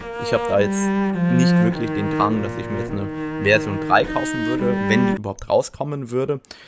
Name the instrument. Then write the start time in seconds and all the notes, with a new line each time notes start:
cello
0.00 A#3
0.57 G3
1.14 F3
1.74 D#3
2.31 A#2
2.88 D#3
4.07 D#4
4.59 G3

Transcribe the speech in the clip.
ich habe da jetzt nicht wirklich den Drang, dass ich mir jetzt eine Version 3 kaufen würde, wenn die überhaupt rauskommen würde.